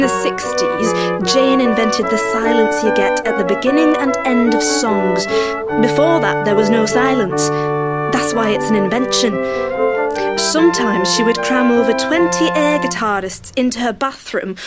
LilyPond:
<<
  \new Staff \with { instrumentName = "trumpet" } { \time 4/4 \tempo 4 = 148 cis''4 d''2 cis''4 | d''4 e''4 fis''4 g''4 | fis''8 e''8 d''4 e''4 fis''4 | e''2 fis''2 |
e''2 d''2~ | d''2. e''4 | f''4 g''4 a''2 | g''2 a''2 | }
  \new Staff \with { instrumentName = "horn" } { \time 4/4 ais'4 b'2 ais'4 | b'4 a'2 b'4 | cis''4 b'4. a'4. | b'4 a'2. |
b'4 a'2.~ | a'4 g'8 a'8 b'4 c''4~ | c''4 ais'4 a'8 ais'8 c''8 a'8 | d''4 c''2. | }
  \new Staff \with { instrumentName = "trombone" } { \time 4/4 fis'2 gis'4 fis'4~ | fis'4 e'4 d'2 | cis'4 fis'4 e'4 d'8 cis'8 | d'4 cis'4 d'2~ |
d'4 cis'4 fis'2~ | fis'8 e'8 d'4 g'2 | c'8 d'4 e'8 f'2~ | f'4 e'4 f'2 | }
  \new Staff \with { instrumentName = "tuba" } { \time 4/4 fis4 b4 f4 fis4 | b4 cis'4 d'4 b4 | ais4 b4 cis'4 d'4 | g4 a4 d2 |
g4 a4 d2 | d'8 c'8 b4 g4 c'8 b8 | a4 g4 f8 g8 f4 | ais4 c'4 f2 | }
>>